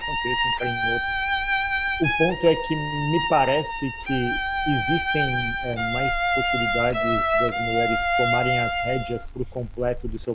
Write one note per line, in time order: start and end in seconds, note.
0.00 0.58 A#5
0.59 2.03 G5
2.03 2.31 G#5
2.31 4.04 A#5
4.05 5.76 G5
5.76 6.91 F5
6.93 7.51 E5
7.51 9.24 F5